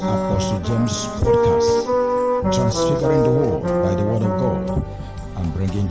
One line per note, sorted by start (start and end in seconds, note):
0.00 0.60 F#3
0.62 1.22 G#3
1.24 1.84 A#3
1.85 2.42 B3
2.42 2.72 F#3
2.72 3.00 E3
3.00 3.60 D#3
3.62 4.21 F3
4.21 4.81 F#3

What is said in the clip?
Apostle James Podcast, transfiguring the world by the word of God and bringing